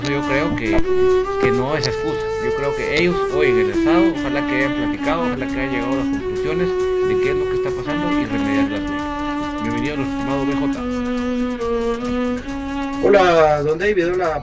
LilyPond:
\new Staff \with { instrumentName = "viola" } { \time 4/4 \tempo 4 = 145 d'4. e'8 fis'4 g'4 | a'2.~ a'8 g'8 | fis'4 e'4 d'2 | cis'8 b8 cis'2 fis'4~ |
fis'2. d'4 | cis'4 d'2. | cis'2 b2 | ais4 b4 cis'2 | }